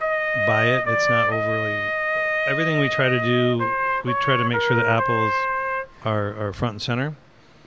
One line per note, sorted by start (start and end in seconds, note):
0.00 0.85 D#5
0.85 1.31 D5
1.31 3.58 D#5
3.58 4.04 C5
4.06 4.51 C#5
4.52 4.98 A#4
4.98 5.88 C5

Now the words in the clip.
by it. It's not overly. Everything we try to do, we try to make sure the apples are are front and center,